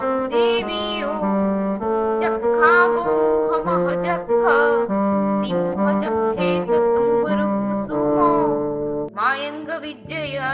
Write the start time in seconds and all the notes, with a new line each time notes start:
0.00 C4
0.31 A#3
0.60 G#3
1.20 G3
1.79 A3
2.40 A#3
3.03 D#3
3.63 F3
4.27 A#3
4.87 G3
5.47 F3
5.75 G3
6.04 A3
6.36 F3
6.66 A#3
7.26 G3
7.89 D3